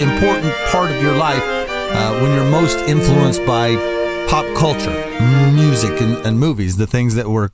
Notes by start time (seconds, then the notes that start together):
0.00 G3 D#4 A#4 G5
0.21 G#3 C5
0.41 A#3 A#4 D5 F5
0.62 G#4
0.81 D#4 G4 G5
1.03 C5
1.23 D4 G#4 B4 F5
1.44 C4 C5
1.66 B3 G4 D5 G5
1.88 G3 F5
2.07 C4 C5 D#5
2.31 A#3
2.47 A3 F4 F5
2.92 F3 A4 D#5
3.32 A#3 A#4 D5
4.46 G#3
4.66 G3 D#4 D#5
4.91 D#3
5.10 A#3 F5
5.30 D4 G#4
5.54 D#3 A#3 G4 D#5